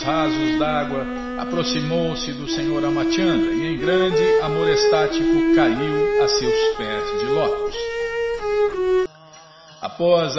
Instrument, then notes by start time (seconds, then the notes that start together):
viola
0.00 D#4
0.64 B3
2.46 E4
3.79 F#4
4.10 A4
4.42 G#4
5.09 E4
5.75 G#4
6.42 A4
6.73 G#4
7.73 A#4
8.39 G#4
8.73 F#4